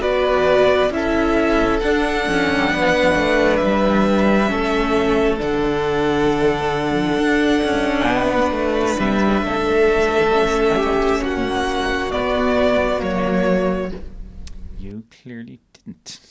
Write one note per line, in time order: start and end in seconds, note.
0.00 0.89 B3
0.00 0.90 F#4
0.00 0.90 B4
0.00 0.91 D5
0.89 1.79 C#4
0.89 1.80 E4
0.89 2.72 A4
0.89 1.79 E5
1.79 4.47 D4
1.79 2.26 D4
1.79 3.56 F#5
2.26 2.70 C#4
2.70 3.15 B3
2.70 4.50 B4
3.15 3.60 A3
3.56 5.35 E5
3.62 4.50 G3
4.47 5.40 A3
4.47 5.36 C#4
4.47 8.08 A4
5.37 7.17 D3
5.37 10.30 D4
5.37 8.99 F#5
7.17 7.62 D4
7.63 8.08 C#4
8.08 8.51 B3
8.08 9.45 B4
8.51 8.96 A3
8.99 9.42 G3
8.99 11.23 E5
9.42 11.21 A3
9.42 10.75 A4
10.31 12.10 C#4
10.75 11.20 G4
11.21 12.12 A#3
11.21 13.90 F#4
11.21 12.11 F#5
12.11 12.97 B3
12.11 13.01 B3
12.11 13.01 D5
12.97 13.91 F#3
12.97 13.87 A#3
12.97 13.92 C#5